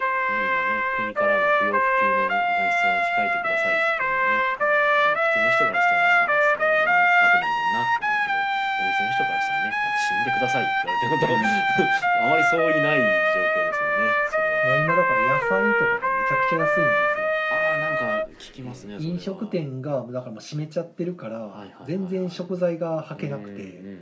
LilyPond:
\new Staff \with { instrumentName = "trumpet" } { \time 4/4 \tempo 4 = 105 c''2 d''4 c''4 | f''2 e''4 c''4 | d''4 e''4 f''4 d''8 dis''8 | f''4 ais''4 gis''8 g''4.~ |
g''4 gis''4 g''4 ais''4 | g''4 f''4 dis''2 | d''4 dis''4 c''4 ais'4 | c''4 d''4 dis''2 | }